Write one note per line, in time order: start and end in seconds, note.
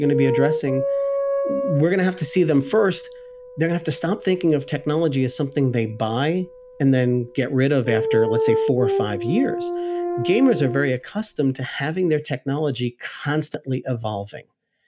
0.00 0.62 A#4
0.64 1.86 C#5
1.86 7.79 B4
7.84 8.76 A4
8.76 9.07 G4
9.08 10.95 F4